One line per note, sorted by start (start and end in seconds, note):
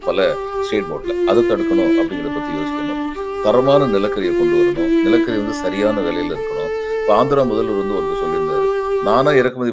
0.01 1.04 G4
1.04 1.56 F4
1.56 2.09 E4
2.10 3.15 D4
3.15 4.20 G4
4.22 4.74 F4
4.76 5.27 E4
5.27 6.33 D4
6.34 7.38 A4
7.38 9.48 G4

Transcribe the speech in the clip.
பல ஸ்டேட் போர்டில் அதை தடுக்கணும் அப்படிங்கிறத பற்றி யோசிக்கணும். தரமான நிலக்கரியை கொண்டு வரணும். நிலக்கரி வந்து சரியான விலையில் இருக்கணும். இப்போ ஆந்திரா முதல்வர் வந்து ஒருக்கு சொல்லியிருந்தார். நானாக இறக்குமதி